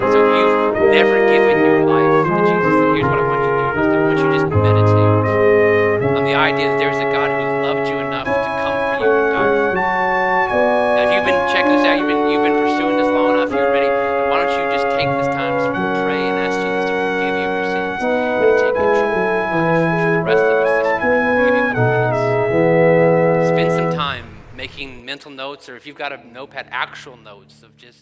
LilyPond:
<<
  \new Staff \with { instrumentName = "trumpet" } { \time 4/4 \tempo 4 = 80 gis'4 dis''4. cis''8 c''4 | ais'2 gis'4 dis''4 | e''2. gis''4 | fis''4 a''4 gis''2 |
fis''2 f''2~ | f''4 fis''2.~ | fis''4 gis''2 fis''8 gis''16 a''16 | gis''4 fis''8 e''2~ e''8 | }
  \new Staff \with { instrumentName = "horn" } { \time 4/4 dis'4. f'8 g'4 gis'4~ | gis'4 g'4 dis'4 gis'4~ | gis'2. cis''4~ | cis''2 d''4 cis''4 |
a'4 b'4 cis''2~ | cis''8 b'8 ais'2. | b'4. a'8 b'8 gis'8 cis''4 | b'4 a'8 gis'2~ gis'8 | }
  \new Staff \with { instrumentName = "trombone" } { \time 4/4 c'4 ais2 gis8 c'8 | f'4 dis'8 cis'8 c'2 | cis'2. e'4 | cis'4 fis'2 f'4 |
fis'2 gis'2 | cis'1 | dis'4 e'2.~ | e'8 cis'8 dis'4 b2 | }
  \new Staff \with { instrumentName = "tuba" } { \time 4/4 gis4 g4 dis4 f8 dis8 | cis4 dis4 gis,4 gis4 | cis2. cis'4 | a8 gis8 fis4 b4 cis'8 d'8~ |
d'2 cis'2 | cis4 fis2. | b8 a8 gis8 fis8 e4 a4 | b4 b,4 e2 | }
>>